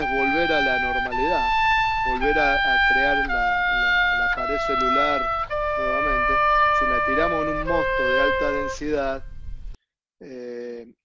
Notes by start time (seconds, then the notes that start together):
0.00 G5
1.11 A5
2.20 G5
3.28 F5
4.36 E5
5.49 D5
7.65 C5